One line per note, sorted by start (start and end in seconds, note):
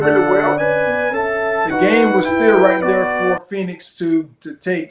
0.00 0.58 D4
0.00 0.57 A4
0.00 1.14 D5
0.00 0.58 F#5
0.58 0.86 C#4
0.58 1.12 B4
0.58 1.14 G#5
0.86 1.10 B3
1.10 1.67 C#4
1.10 1.69 A4
1.10 1.70 E5
1.10 1.69 A5
1.69 2.27 D#4
1.69 2.23 F#4
1.69 3.38 B4
1.69 2.25 F#5
2.23 2.80 E4
2.23 2.82 E4
2.23 2.81 G5
2.81 3.38 B3
2.81 3.38 F#4
2.81 3.38 D5